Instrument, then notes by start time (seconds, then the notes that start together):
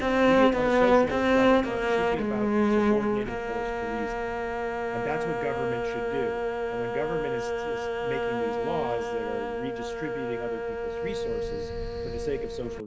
cello
0.00 C4
0.53 B3
1.10 C4
1.63 A#3
2.17 G#3
3.26 A#3